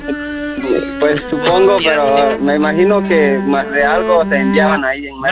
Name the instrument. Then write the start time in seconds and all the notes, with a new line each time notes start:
cello
0.00 D4
0.58 C#4
1.21 B3
1.81 A3
2.38 G3
3.60 A3
4.21 G3